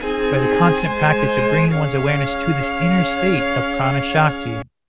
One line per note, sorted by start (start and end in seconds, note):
0.00 0.85 C4
0.00 0.84 D#4
0.00 0.83 G#4
0.00 1.69 G#5
0.83 1.70 G#3
0.83 4.62 G#4
0.83 1.67 C5
1.69 4.62 C#4
1.69 4.62 C#5
1.69 4.62 F5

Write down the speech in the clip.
By the constant practice of bringing one's awareness to this inner state of prana shakti,